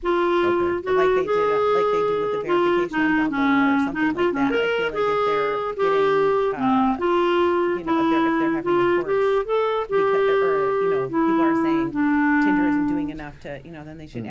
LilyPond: \new Staff \with { instrumentName = "clarinet" } { \time 4/4 \tempo 4 = 146 f'2 fis'4 gis'4~ | gis'2 f'4 dis'4 | cis'4. dis'8 f'8 cis'8 ais'4 | gis'2 g'2 |
c'4 f'2 e'4~ | e'4 f'4 g'4 a'4 | g'2. e'4~ | e'4 d'2. | }